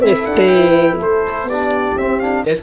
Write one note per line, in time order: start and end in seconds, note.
0.00 0.24 C4
0.00 1.51 E4
0.00 0.51 A4
0.00 0.25 E5
0.25 0.50 D4
0.25 0.47 F#5
0.47 0.99 B4
0.47 0.96 G5
0.54 0.98 E4
0.98 1.43 A3
0.98 1.47 A4
0.98 1.49 C5
1.43 1.92 B3
1.43 2.45 G4
1.43 1.97 D5
1.51 1.99 D4
1.96 2.44 C4
1.96 2.21 C4
1.96 2.19 E5
2.19 2.45 D4
2.19 2.43 F5